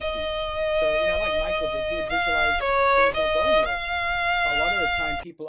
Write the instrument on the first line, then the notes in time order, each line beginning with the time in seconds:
violin
0.00 D#5
2.09 F5
2.60 C#5
3.14 D#5
3.65 F5